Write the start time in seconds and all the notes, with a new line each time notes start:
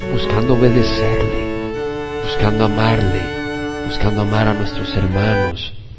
0.00 F#3 F#4 A4 C#5
0.21 G#3
0.42 A3 E4
1.32 A2
1.73 D3 D4 F#5
4.27 D4
4.68 C#4
5.10 B3 B4 G5